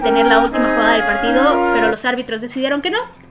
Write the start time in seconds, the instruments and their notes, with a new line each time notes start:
0.00 bassoon A#3, clarinet C#4, oboe A#4, flute G5
0.50 bassoon C4, clarinet D#4, oboe G#4, flute D#5
0.98 bassoon C#4, clarinet C#4, flute F5
1.22 clarinet D#4
1.47 clarinet F4, oboe A#4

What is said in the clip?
tener la última jugada del partido, pero los árbitros decidieron que no,